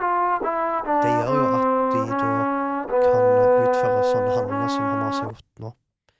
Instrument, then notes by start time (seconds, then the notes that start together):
trombone
0.00 F4
0.43 E4
0.84 D4
1.25 C4
2.07 C#4
2.89 B3
4.47 C#4